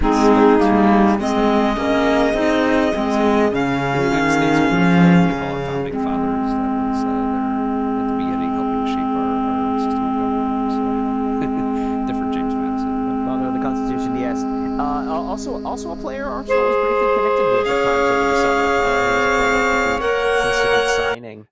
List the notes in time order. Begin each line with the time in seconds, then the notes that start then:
0.01 G#3 C4 D#4 G#4
0.58 G3 A#3
1.19 G#3 C4 G#4 D#5
1.75 A#3 C#4
2.33 C4 D#4
2.92 G#3 C4
3.51 C#3 C#4 F5
4.13 D#3
4.70 F3
5.31 C#3
5.89 G#3 C4 D#5
16.48 G#4 C5
17.64 C#4 C#5 F5
18.83 C4
20.00 A#3 A#4 F#5